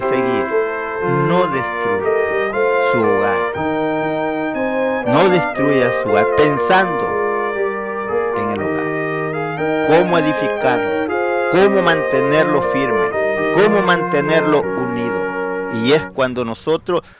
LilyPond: <<
  \new Staff \with { instrumentName = "trumpet" } { \time 4/4 \tempo 4 = 119 c''2. d''4 | dis''4 f''4 d''4 g''4~ | g''4 gis''4 g''8 f''8 dis''4 | f''8 dis''8 d''2.~ |
d''4 dis''4. f''8 g''4 | gis''4 g''4 f''4 dis''4~ | dis''4 d''4 dis''4 d''8 c''8~ | c''4 ais'2. | }
  \new Staff \with { instrumentName = "horn" } { \time 4/4 g'4 a'2 ais'4~ | ais'4 c''4 ais'2~ | ais'4 c''4 d''4 c''4~ | c''4 ais'2.~ |
ais'2. dis''4~ | dis''4. cis''8 c''2~ | c''4. ais'16 a'16 ais'2 | a'4 ais'2. | }
  \new Staff \with { instrumentName = "trombone" } { \time 4/4 e'2 f'2 | g'4 f'2 dis'4~ | dis'2 d'4 g'4 | f'2. g'4 |
gis'8 f'8 g'4. gis'8 ais'4 | c''4 ais'4 gis'4 g'4 | f'2 dis'8 g'8 f'4~ | f'16 dis'8. cis'2. | }
  \new Staff \with { instrumentName = "tuba" } { \time 4/4 c'4 a4 f4 ais4 | a8 g8 a4 ais4 dis4 | dis'4 c'4 b4 c'8 ais8 | a4 ais4 gis4 g4 |
ais4 dis2 dis'8 d'8 | c'8 gis8 d'8 dis'8 f'4 c'8 ais8 | a8 f8 ais8 a8 g8 dis8 f4~ | f4 fis2. | }
>>